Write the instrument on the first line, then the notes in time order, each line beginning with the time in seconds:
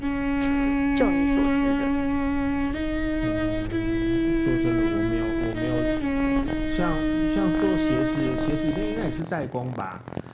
viola
0.00 C#4
2.73 D#4
3.71 E4
5.54 D#4
6.00 C#4
6.45 D#4